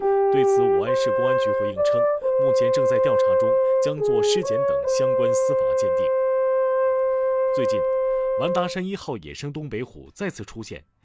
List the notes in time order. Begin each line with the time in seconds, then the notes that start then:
0.00 G4
0.85 C5
1.76 D5
2.21 C5
3.97 G#4
4.42 C#5
4.83 C5